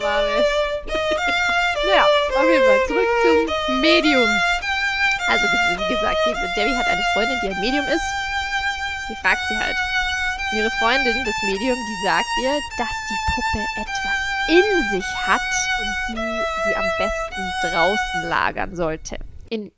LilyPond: \new Staff \with { instrumentName = "violin" } { \time 4/4 \tempo 4 = 104 d''4. dis''8 f''4 d''4 | c''4 ais'4 dis''4 f''4 | g''4 f''4 dis''4 f''4~ | f''4 g''2. |
fis''2 g''4. a''8 | ais''2 a''2 | g''2 fis''2 | e''2 fis''2 | }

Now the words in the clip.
man ist. ja. Naja, auf jeden Fall. Zurück zum Medium. Also, wie gesagt, die, Debbie hat eine Freundin, die ein Medium ist. Die fragt sie halt. Und ihre Freundin, das Medium, die sagt ihr, dass die Puppe etwas in sich hat und sie sie am besten draußen lagern sollte in